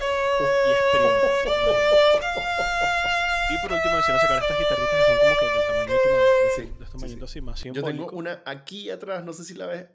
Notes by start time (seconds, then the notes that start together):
0.00 C#5
1.46 D5
2.21 F5
3.70 E5
4.41 D5
5.88 C5